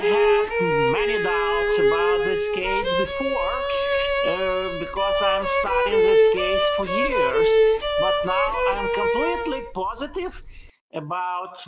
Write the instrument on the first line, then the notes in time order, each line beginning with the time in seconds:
violin
0.00 G#4
0.49 A#4
0.96 G#4
2.62 A#4
2.83 C5
3.06 C#5
4.96 D5
5.42 C#5
5.67 B4
5.90 A4
6.36 D5
6.86 C#5
7.10 B4
7.32 A4
7.81 D5
8.26 C#5
8.53 B4
8.75 A#4